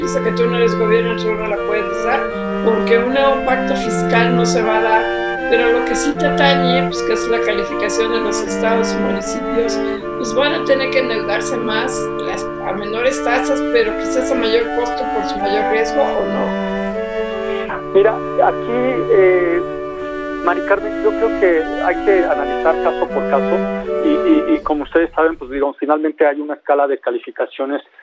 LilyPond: <<
  \new Staff \with { instrumentName = "flute" } { \time 4/4 \tempo 4 = 78 c''2 d''4 dis''4 | f''2 g''2 | f''4 d''2 e''4~ | e''4 d''2.~ |
d''2 e''4 fis''4 | g''8 fis''8 e''2 d''4~ | d''2. e''4 | fis''2 e''4 d''4 | }
  \new Staff \with { instrumentName = "clarinet" } { \time 4/4 a'2 ais'2 | c''4 a'4 d''4 c''8 ais'8 | a'4 ais'4 f'4 ais'4 | a'8 g'8 f'2.~ |
f'4 a'2. | d''2 cis''4 a'4~ | a'1~ | a'4 d''8 cis''8 b'4 a'4 | }
  \new Staff \with { instrumentName = "viola" } { \time 4/4 f'2. g'4 | c'4 f'2 e'4 | f'2 d'2 | cis'4 a2.~ |
a4 d'4 e'4 d'4~ | d'4 b'4 a'8 g'8 fis'4~ | fis'2. e'4 | d'8 e'8 fis'4 g'4 fis'4 | }
  \new Staff \with { instrumentName = "cello" } { \time 4/4 f2 ais8 a8 g4 | a8 g8 f4 ais4 c'4 | f4 ais4. a8 g4 | a4 d2.~ |
d4 d'4 cis'4 d'8 cis'8 | b8 a8 g4 a4 d4~ | d2 d'4 cis'4 | d'8 cis'8 b4 g4 a4 | }
>>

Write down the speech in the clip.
Yo sé que tú no eres gobierno, tú no la puedes dar, porque un nuevo pacto fiscal no se va a dar, pero lo que sí te atañe, pues que es la calificación de los estados y municipios, pues van a tener que endeudarse más las, a menores tasas, pero quizás a mayor costo por su mayor riesgo o no. Mira, aquí, eh, Mari Carmen, yo creo que hay que analizar caso por caso y, y, y como ustedes saben, pues digamos, finalmente hay una escala de calificaciones